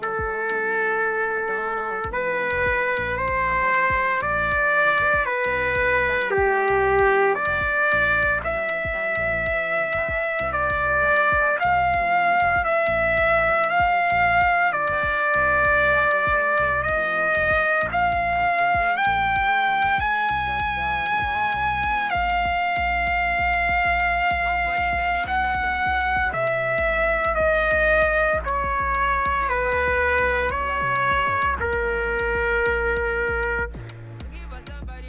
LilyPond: \new Staff \with { instrumentName = "trumpet" } { \time 4/4 \tempo 4 = 57 a'2 b'4 c''4 | d''4 b'4 g'4 d''4 | e''2 d''4 f''4 | e''4 f''4 d''2 |
dis''4 f''4 g''4 gis''4~ | gis''4 f''2. | fis''4 e''4 dis''4 cis''4 | b'4 cis''4 ais'2 | }